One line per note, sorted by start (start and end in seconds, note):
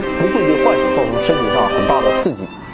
0.00 1.15 C4
0.00 1.11 D#4
0.00 1.11 G4
0.00 1.11 C5
1.11 1.70 B3
1.11 2.22 G4
1.11 1.96 D5
1.11 1.68 D5
1.69 2.23 C4
1.69 2.23 D#5
1.98 2.23 C5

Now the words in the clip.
不会对患者造成身体上很大的刺激，